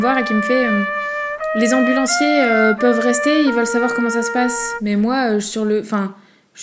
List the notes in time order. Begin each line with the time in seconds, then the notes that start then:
0.00 D5
1.39 D#5
2.07 F5
2.77 D5
3.46 A#4